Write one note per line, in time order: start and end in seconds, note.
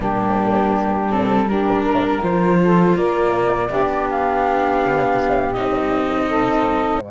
0.00 2.20 G3
0.00 1.08 A#3
0.00 1.46 D4
0.00 1.11 G4
1.10 1.48 C4
1.10 1.48 A4
1.48 2.21 D4
1.48 1.84 G4
1.48 2.22 A#4
1.84 2.58 A#4
2.21 2.95 F3
2.21 3.69 F4
2.21 2.97 C5
2.63 2.96 A4
2.95 3.69 A#3
2.95 3.69 A#4
2.95 4.08 D5
3.69 5.55 B3
3.69 5.54 D4
3.69 6.28 G4
4.10 5.52 F5
5.52 7.01 C4
5.52 7.01 D#4
5.52 7.00 D#5
6.28 7.01 A4